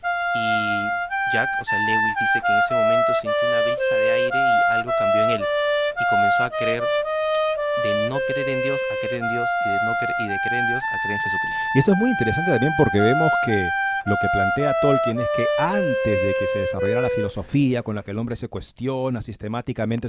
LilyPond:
\new Staff \with { instrumentName = "clarinet" } { \time 4/4 \tempo 4 = 111 f''2 g''4 a''4 | g''8 f''8 e''4 d''4 c''4 | f''4 e''4 d''4 f''4 | dis''8 d''8 dis''4 d''4 c''4~ |
c''4 f''2 g''4 | a''2 g''2 | f''4 g''4 f''4 e''4 | d''4 c''2 b'4 | }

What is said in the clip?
Y Jack, o sea, Lewis dice que en ese momento sintió una brisa de aire y algo cambió en él. Y comenzó a creer de no creer en Dios a creer en Dios y de no creer, y de creer en Dios a creer en Jesucristo. Y esto es muy interesante también porque vemos que lo que plantea Tolkien es que antes de que se desarrollara la filosofía con la que el hombre se cuestiona sistemáticamente